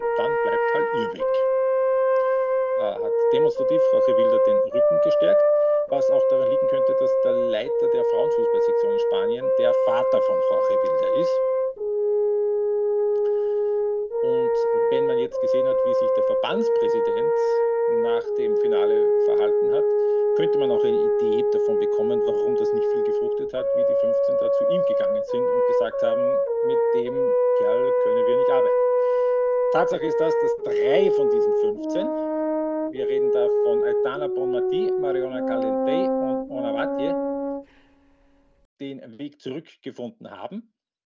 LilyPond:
\new Staff \with { instrumentName = "horn" } { \time 4/4 \tempo 4 = 51 ais'4 c''4. ais'8 c''4 | d''4 c''4. ais'4. | c''2 gis'2 | ais'4 c''4 ais'4. gis'8~ |
gis'1 | cis''4. b'8 cis''8 ais'8 b'4~ | b'4. ais'8 gis'4 dis'4 | gis'4 fis'4 c'4 cis'4 | }